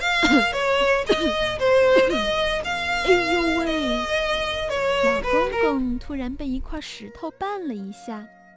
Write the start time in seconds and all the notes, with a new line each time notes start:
0.00 F5
0.52 C#5
1.06 D#5
1.59 C5
2.09 D#5
2.64 F5
3.65 D#5
4.69 C#5
5.23 B4
5.52 A#4